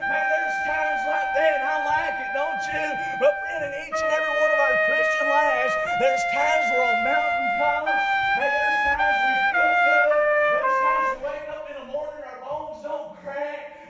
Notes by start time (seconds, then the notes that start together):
0.00 G5
3.91 D#5
5.86 F5
7.85 G5
8.40 G#5
8.98 G5
9.53 F5
10.09 D5
10.62 C5